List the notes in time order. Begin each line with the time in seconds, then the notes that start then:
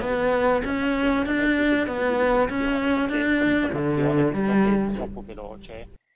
0.00 B3
0.64 C#4
1.26 D4
1.86 B3
2.49 C#4
3.09 D4
3.72 D3
4.33 G3